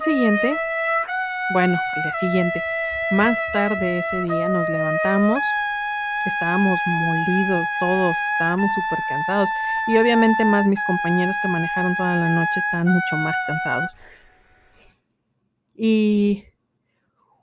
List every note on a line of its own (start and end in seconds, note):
0.00 0.51 D#5
0.51 1.04 E5
1.07 2.12 F#5
2.12 4.27 E5
4.29 5.35 D#5
5.35 8.56 G#5
8.57 10.71 A5
10.74 12.85 G#5
12.85 13.92 F#5